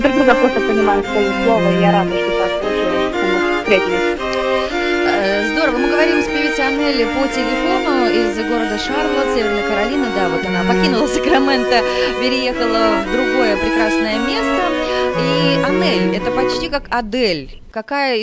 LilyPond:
<<
  \new Staff \with { instrumentName = "violin" } { \time 4/4 \tempo 4 = 115 g''2 f''4 dis''4 | d''4 dis''4 f''4 g''8 f''8 | dis''4 f''4 g''4 gis''4 | g''4 f''2. |
fis''2 f''4 fis''4~ | fis''4 dis''2. | e''4 fis''4 gis''4 fis''8 e''8 | dis''4 cis''2 b'4 | }
  \new Staff \with { instrumentName = "violin" } { \time 4/4 c''4 g'4 c''2 | ais'4 gis'8 g'8 f'4 ais'4 | c''4 ais'2.~ | ais'1~ |
ais'4 gis'2 fis'4 | ais'4 b'2.~ | b'8 ais'8 b'2 cis''4~ | cis''8 b'4. ais'4 fis'4 | }
  \new Staff \with { instrumentName = "viola" } { \time 4/4 c'8 d'8 dis'8 d'8 c'4 f'4~ | f'4 dis'4 ais'8 gis'8 g'8 f'8 | g'4 f'4 dis'4 f'4 | dis'4 d'4 dis'4 f'4 |
dis'2 cis'2 | fis'1 | e'4 fis'4 e'4 cis'4 | dis'8 fis'8 gis'8 cis'8 fis'8 e'8 dis'4 | }
  \new Staff \with { instrumentName = "cello" } { \time 4/4 c'4. ais8 gis8 g8 f4 | ais4 c'4 d'4 dis'8 d'8 | c'4 d'4 dis'4 d'4 | dis'4 ais4 c'4 d'4 |
dis'4 c'4 cis'4 ais4 | fis4 b2. | cis'4 dis'4 e'4 ais4 | b4 e4 fis4 b,4 | }
>>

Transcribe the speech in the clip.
друг друга просто понимаем с полуслова, и я рада, что так получилось, что мы встретились. Э, Здорово, мы говорим с певицей Анелли по телефону из города Шарлотт, Северная Каролина. Да, вот она покинула Сакраменто, переехала в другое прекрасное место. И Анель, это почти как Адель. Какая